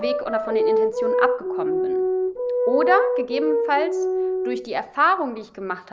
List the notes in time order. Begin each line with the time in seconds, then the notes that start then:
0.00 D5
0.25 E5
0.48 A4
0.92 B4
1.41 F#4
2.35 B4
3.29 A#4
3.72 F#4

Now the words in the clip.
Weg oder von den Intentionen abgekommen bin. Oder gegebenenfalls durch die Erfahrung, die ich gemacht